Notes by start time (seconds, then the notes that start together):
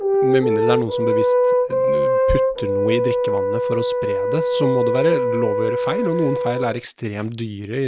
0.00 G4
0.41 A4
0.87 B4
1.69 C5
2.56 B4